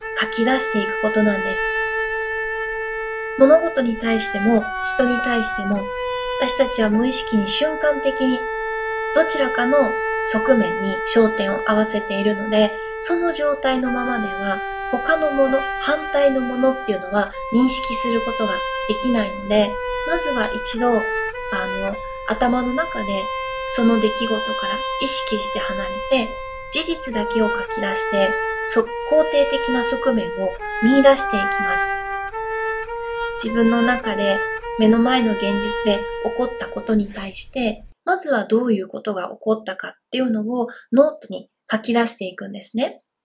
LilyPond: \new Staff \with { instrumentName = "oboe" } { \time 4/4 \tempo 4 = 52 a'2.~ a'8 g'8 | fis'4 b'4 a'2~ | a'1 | g'2. c''4~ |
c''4 b'4 a'8 b'8 c''4~ | c''2.~ c''8 ais'8 | a'4 ais'4. gis'8 g'4 | a'8 ais'8 c''8 a'8 ais'2 | }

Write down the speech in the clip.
書き出していくことなんです。物事に対しても人に対しても私たちは無意識に瞬間的にどちらかの側面に焦点を合わせているので、その状態のままでは他のもの、反対のものっていうのは認識することができないので、まずは一度、あの、頭の中でその出来事から意識して離れて、事実だけを書き出して、肯定的な側面を見出していきます。自分の中で目の前の現実で起こったことに対して、まずはどういうことが起こったかっていうのをノートに書き出していくんですね。